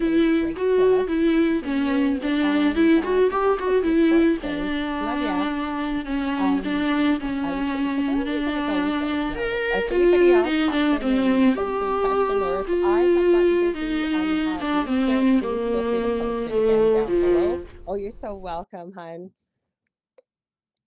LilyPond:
\new Staff \with { instrumentName = "viola" } { \time 4/4 \tempo 4 = 109 e'4 fis'4 e'4 cis'4 | d'4 e'8 fis'8 g'8 fis'8 e'4 | d'2. cis'4 | d'4 cis'2 d'4~ |
d'4 ais'4 f'4 dis'8 d'8 | c'4 g'2 f'4~ | f'4 dis'4. d'8 c'4 | ais2 a4 f4 | }